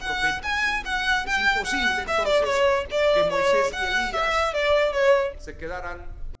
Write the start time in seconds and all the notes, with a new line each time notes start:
0.00 F#5
0.42 G#5
0.85 F#5
1.26 G5
1.63 F#5
2.07 E5
2.25 D5
2.44 C#5
2.91 D5
3.30 C#5
3.72 F#5
4.12 E5
4.53 D5
4.92 C#5